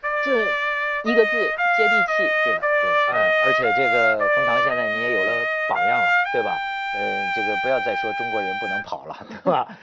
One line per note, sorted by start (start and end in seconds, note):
0.02 1.05 D5
1.05 1.57 D#5
1.57 2.07 F5
2.07 2.59 D#5
2.61 3.13 D5
3.13 3.63 D#5
3.63 4.15 F5
4.19 4.70 D5
4.70 5.74 D#5
5.75 6.25 F5
6.25 8.86 G5